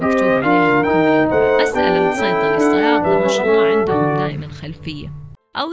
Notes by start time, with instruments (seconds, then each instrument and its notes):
0.00 tuba C4, trombone G4, horn C5, trumpet D#5
0.41 tuba D4, trombone F4, horn A#4, trumpet F5
0.83 trombone D#4, tuba D#4, trumpet G5
1.28 tuba A3, horn C5, trumpet F#5
1.72 tuba B3, trombone D4, horn G4, trumpet G5
2.14 tuba C#4, trombone E4, horn A4
2.55 tuba D4, trumpet F#5
2.80 trombone D4
3.02 tuba G3, horn B4, trumpet E5
3.22 trombone C#4
3.35 trombone B3
3.42 tuba A3, trombone C#4
3.49 horn A4
3.87 tuba D3, trombone F#4, trumpet D5